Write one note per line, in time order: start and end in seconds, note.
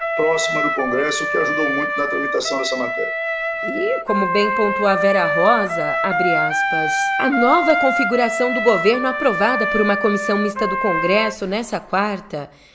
0.00 0.78 E5
0.78 2.40 D5
2.44 4.06 E5
4.07 4.87 C5
4.87 5.68 D5
5.68 6.09 E5
6.09 6.50 F5
6.50 7.31 G5
7.31 8.12 F5
8.12 8.93 E5
8.93 10.55 D5
10.56 11.37 C5